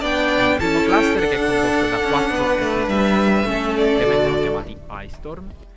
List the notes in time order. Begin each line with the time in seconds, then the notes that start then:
0.00 B3 D4 D5 G5
0.59 C#4 E4 A4 A5
0.88 G5
1.18 D4 F#5
2.03 C#4
2.30 B3 B4
2.59 A3
2.87 G3 E5
3.44 A3 C#4 A4
3.77 D5
4.02 D3 F#4